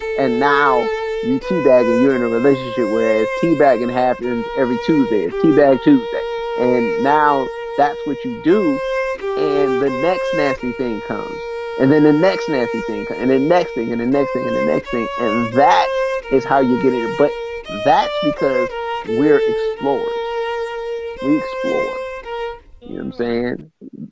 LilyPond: \new Staff \with { instrumentName = "violin" } { \time 4/4 \tempo 4 = 85 a'2 b'4 c''4~ | c''2 ais'4. g'8 | ais'1 | c''4 g'4 c''4 ais'4~ |
ais'1 | c''4 cis''4 c''4 ais'4~ | ais'4 dis''8 d''8 c''8 ais'8 a'4 | ais'2 c''4. ais'8 | }